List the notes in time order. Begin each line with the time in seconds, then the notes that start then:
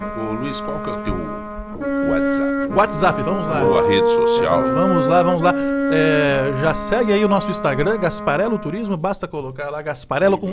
0.00 G#3
1.79 C#4
2.69 G#3
3.59 A#3
4.47 C4
5.37 C#4
6.29 G#3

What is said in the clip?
Ô, Luiz, qual que é o teu o WhatsApp? WhatsApp, vamos lá. Ou a rede social? Vamos lá, vamos lá. É, já segue aí o nosso Instagram, Gasparelo Turismo, basta colocar lá Gasparelo com um